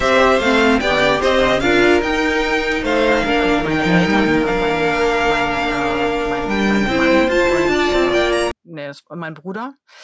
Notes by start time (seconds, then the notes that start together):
0.00 C4 G4 C5 E5
0.39 A3 C4 F5
0.79 B3 G4 D5 G5
1.20 C4 C5 D#5
1.60 D4 F4 A#4 F5
2.01 D#4 G5
2.82 A3 C5 F5
3.23 A#3 D4 A#4
3.63 D#3 D#4 G5
3.85 F3
4.06 G3
4.27 D#3
4.45 A#3 D4 F5
6.47 G3 G5
6.87 C4 E4 C5
7.27 F4 A5
7.49 E4
7.68 D4 D5
7.93 C4
8.10 A#3 G5
8.31 A#5